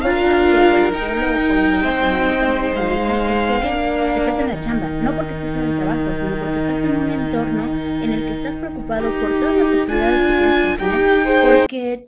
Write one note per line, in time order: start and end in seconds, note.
0.00 0.93 D4
0.00 0.92 F4
0.00 1.83 A#4
0.00 0.90 F5
0.92 3.60 D#4
0.92 1.82 D#4
0.92 2.72 G5
1.82 2.71 C4
1.82 3.61 C5
2.73 3.62 G#3
2.73 4.52 F5
3.61 4.52 A#3
3.61 4.50 D4
3.61 11.22 A#4
4.52 9.00 D#3
4.52 8.99 D#4
4.52 9.87 G5
8.99 9.87 D#4
8.99 9.88 G4
9.87 10.77 D4
9.87 10.79 F4
9.87 10.77 G#5
10.78 11.66 D#4
10.78 11.24 G4
10.78 11.66 G5
11.24 11.66 G#4
11.24 11.66 C5